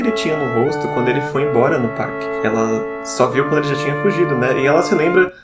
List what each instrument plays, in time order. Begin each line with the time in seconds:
0.00 tuba A3, trombone C#4, horn A4, trumpet E5
0.64 tuba D3, trombone D4, trumpet F#5
1.33 tuba A3, trombone C#4, trumpet E5
3.29 tuba D3, trombone F4, trumpet D5
4.61 tuba D4, trumpet F5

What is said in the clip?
ele tinha no rosto quando ele foi embora no parque. Ela só viu quando ele já tinha fugido, né? E ela se lembra